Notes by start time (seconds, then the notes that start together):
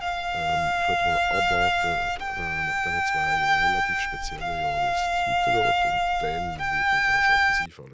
0.00 F5
2.19 G5
4.40 F5
6.58 G5